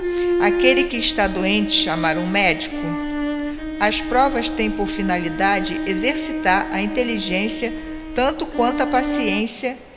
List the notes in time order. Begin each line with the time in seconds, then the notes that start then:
0.00 F4
0.90 D#4
2.69 D4
3.56 D#4
8.52 D4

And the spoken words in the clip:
Aquele que está doente, chamar um médico? As provas têm por finalidade exercitar a inteligência tanto quanto a paciência